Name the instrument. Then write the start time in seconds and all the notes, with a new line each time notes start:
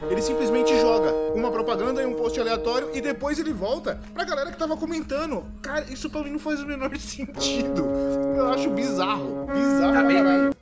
bassoon
0.00 D#3
3.16 G#3
7.35 C#3
9.46 C#4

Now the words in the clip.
Ele simplesmente joga uma propaganda e um post aleatório e depois ele volta pra galera que tava comentando. Cara, isso pra mim não faz o menor sentido. Eu acho bizarro. Bizarro Tá pra bem caralho. ruim.